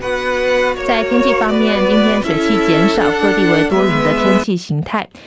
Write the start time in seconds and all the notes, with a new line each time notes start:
0.00 B3 F#4 B4 F#5
0.75 A#3 C#5
1.48 B3 B4 D5
2.22 C#4 E4 A4 E5
2.96 D4 F#5
3.70 G#3 B3 B4 E5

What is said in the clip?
在天气方面，今天水汽减少，各地为多云的天气形态。